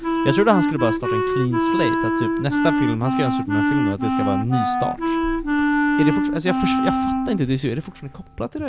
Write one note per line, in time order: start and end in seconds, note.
0.00 0.48 E4
0.48 0.73 D4
0.75 1.00 E4
1.00 1.48 F#4
1.48 2.46 E4
2.46 2.96 D4
3.00 3.46 C4
3.46 3.95 D4
3.97 4.46 C4
4.47 4.96 B3
4.97 5.43 E4
5.43 6.42 D4
6.42 7.41 C4